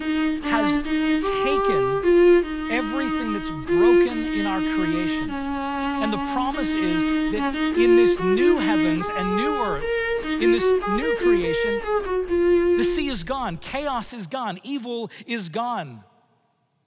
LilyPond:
\new Staff \with { instrumentName = "viola" } { \time 4/4 \tempo 4 = 147 dis'4 d'4 dis'4 g'4~ | g'4 f'4 dis'2~ | dis'4 f'4 dis'2~ | dis'4 cis'2. |
dis'2 cis'8 dis'8 f'4 | fis'8 f'8 dis'4 gis'2 | ais'4 dis'8 f'8 fis'8 gis'8 ais'8 f'8 | ais'4 gis'8 fis'8 f'2 | }